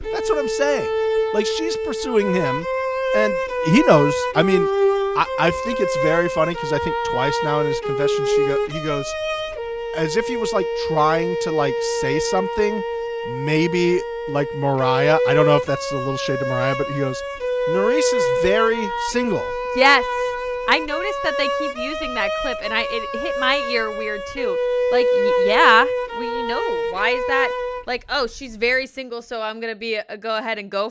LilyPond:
\new Staff \with { instrumentName = "violin" } { \time 4/4 \tempo 4 = 69 a'2~ a'8 b'8 c''4 | b'4 g'4 c''4. ais'8~ | ais'4 gis'4 dis''4 ais'4~ | ais'1~ |
ais'4 b'4 cis''2 | b'4. ais'8 b'2 | cis''4 dis''4 cis''2 | b'2 ais'4 b'4 | }